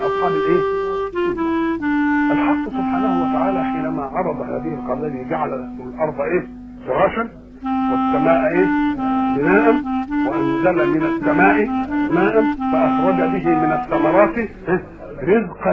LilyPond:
\new Staff \with { instrumentName = "clarinet" } { \time 4/4 \tempo 4 = 134 g'2~ g'8 f'8 e'4 | d'2 c'2~ | c'4 b2.~ | b1~ |
b4 c'2 d'4 | c'4 d'4 c'8 d'8 e'4 | f'8 e'8 d'4 c'8 d'8 e'8 d'8 | c'2 b4 e'4 | }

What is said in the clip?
أصحاب الإيه؟ الحق سبحانه وتعالى حينما عرض هذه القضية جعل لكم الأرض إيه؟ فراشا والسماء إيه؟ بناء وأنزل من السماء ماء فأخرج به من الثمرات رزقا